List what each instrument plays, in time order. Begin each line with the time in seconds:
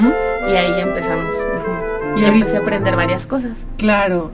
0.00 tuba A3, trombone A4, horn C5, trumpet F5
0.39 tuba B3, trombone G4, horn D5
0.82 tuba C4, trumpet E5
1.01 trombone A4, horn C5
1.20 tuba G#3, trombone E4, horn B4
1.39 trumpet D5
1.61 tuba A3, horn A4, trumpet C5
1.81 trumpet B4
2.00 tuba D3, trombone F4, trumpet C5
2.20 trombone D4
2.40 tuba E3, trombone B3, horn G#4, trumpet B4
2.60 trombone C4
2.69 trombone D4
2.79 tuba A2, trombone C4, horn E4, trumpet A4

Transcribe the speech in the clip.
y ahí empezamos. Y, y empecé a aprender varias cosas. Claro.